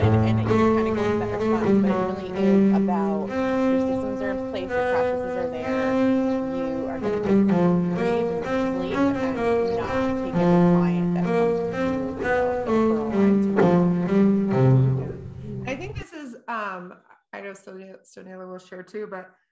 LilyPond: \new Staff \with { instrumentName = "double bass" } { \time 4/4 \tempo 4 = 128 a,4 a4 gis4 a8 g8 | fis4 g2 c'4~ | c'2 b2 | c'2. gis8 g8 |
f4 ais4 c'4 cis'8 c'8 | ais4 c'4 f2 | ais4 c'4 b4 a4 | g4 f4 g4 c4 | }